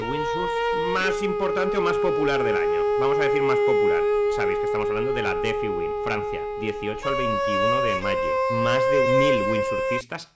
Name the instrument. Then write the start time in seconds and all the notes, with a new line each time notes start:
violin
0.00 A#4
1.02 G#4
7.01 C#5
8.01 C5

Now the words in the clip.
windsurf más importante o más popular del año. Vamos a decir más popular. Sabéis que estamos hablando de la Defi Win, Francia, 18 al 21 de mayo. Más de mil windsurfistas